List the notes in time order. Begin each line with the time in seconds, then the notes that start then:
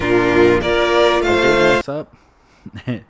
0.00 A#2 D4 F4 A#4
0.61 A#3 F4 A#4 D5
1.19 A3 F5
1.26 C5